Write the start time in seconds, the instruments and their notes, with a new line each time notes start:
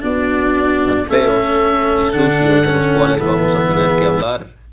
0.00 tuba B3, cello D4, horn F#4, oboe D5
1.06 tuba A3, cello C#4, horn A4, oboe E5
2.12 tuba D3, cello D4, oboe F#5
2.65 cello C#4
3.18 tuba E3, cello B3, oboe E5
3.71 horn G#4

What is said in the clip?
tan feos y sucios de los cuales vamos a tener que hablar